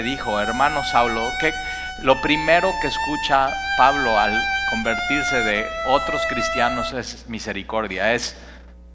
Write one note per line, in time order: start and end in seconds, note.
0.00 2.07 F#5
2.10 3.46 A5
3.46 4.84 G5
4.84 5.53 F5
5.54 6.92 E5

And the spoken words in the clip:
dijo, hermano Saulo, que lo primero que escucha Pablo al convertirse de otros cristianos es misericordia, es,